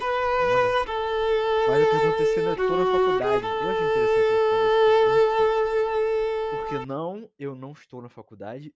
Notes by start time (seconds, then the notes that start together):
0.00 B4
0.86 A4
2.57 F#4
3.22 G#4
3.42 A4